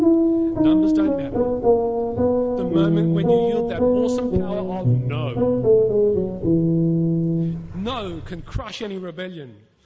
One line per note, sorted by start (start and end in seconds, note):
0.00 0.54 E4
0.55 1.05 D#4
1.05 1.32 C#4
1.34 1.61 B3
1.62 2.16 A#3
2.16 2.70 B3
2.70 3.23 E3
3.23 3.77 A#3
3.78 4.30 B3
4.30 4.83 F#3
4.83 5.36 B2
5.36 5.62 B3
5.63 5.88 A3
5.88 6.14 G#3
6.14 6.41 F#3
6.43 7.50 E3